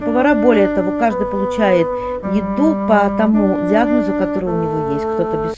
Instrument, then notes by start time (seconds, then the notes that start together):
bassoon
0.00 D4
1.08 B3
2.22 G3
3.32 D4
4.45 A3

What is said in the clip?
повара. Более того, каждый получает еду по тому диагнозу, который у него есть. Кто-то без